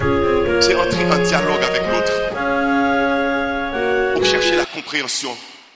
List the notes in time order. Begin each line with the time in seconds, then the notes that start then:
0.00 C#4 F4 G#4 C#5
0.22 C4
0.46 A#3 A#4
0.70 C5
0.92 F3 G#4 C#5
1.38 F#3 A#4 D#5
1.84 G#3 G#4 C5
2.33 C#4 C#5 F5
3.71 A#3 F#4 F#5
4.19 G#3 B4 G#5
4.43 F4